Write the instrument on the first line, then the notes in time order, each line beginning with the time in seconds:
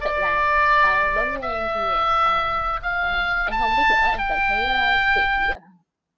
oboe
0.00 D5
1.41 E5
2.82 F5
3.50 A5
4.18 G5